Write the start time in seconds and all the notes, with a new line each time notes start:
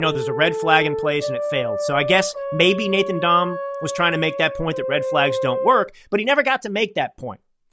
0.00 A4
1.19 D5
2.34 C#5
4.70 C5